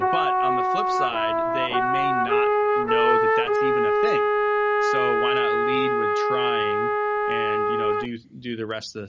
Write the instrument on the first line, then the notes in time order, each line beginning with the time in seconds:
trombone
0.00 F#4
1.13 E4
1.72 F#4
2.28 G#4
2.87 A4
3.45 G#4